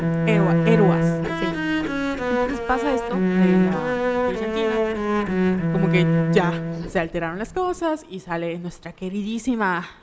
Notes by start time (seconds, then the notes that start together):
0.00 E3
1.28 E4
1.54 D#4
1.87 C#4
2.18 B3
2.49 A#3
3.12 F#3
3.72 B3
4.34 A3
4.95 G#3
5.27 F#3
5.58 E3